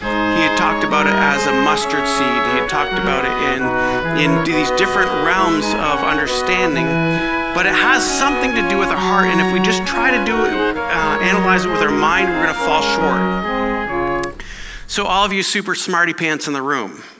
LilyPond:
<<
  \new Staff \with { instrumentName = "oboe" } { \time 4/4 \tempo 4 = 134 c''4. cis''8 dis''2 | e''2 fis''4 dis''4 | b'4. cis''8 dis''2 | e''8 gis''8 fis''4 dis''4 gis''4~ |
gis''4 fis''4 gis''2 | ais''2 gis''4 fis''4 | f''4 dis''2 f''4~ | f''4 dis''2 cis''4 | }
  \new Staff \with { instrumentName = "oboe" } { \time 4/4 gis'2 ais'4 c''4 | cis''2~ cis''8 ais'8 b'4 | fis'4 gis'8 ais'8 b'2~ | b'4 cis''4 b'2~ |
b'2 dis''4 cis''4~ | cis''2~ cis''8 b'8 ais'8 c''8 | cis''2 c''8 ais'8 gis'4 | ais'2 gis'2 | }
  \new Staff \with { instrumentName = "saxophone" } { \time 4/4 dis'2. gis'4~ | gis'2 fis'2 | dis'4 e'4 fis'2 | e'8 dis'8 cis'4 fis'4 e'4~ |
e'4 fis'2 f'4 | fis'2 f'4 fis'8 gis'8 | ais'2 gis'8 fis'8 f'8 dis'8 | cis'2 c'4 f'4 | }
  \new Staff \with { instrumentName = "cello" } { \time 4/4 gis,4 gis4 g4 gis4 | cis'4. b8 ais8 fis8 b4 | b,4 e4 b4 ais4 | gis4 ais4 b4 e4 |
e'4 dis'4 cis'8 b8 cis'4 | fis2 cis'4 dis'4 | ais8 gis8 fis4 gis4 cis'8 c'8 | ais8 gis8 fis4 gis4 cis4 | }
>>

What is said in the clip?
He had talked about it as a mustard seed. He had talked about it in, in these different realms of understanding. But it has something to do with our heart. And if we just try to do it, uh, analyze it with our mind, we're going to fall short. So, all of you super smarty pants in the room,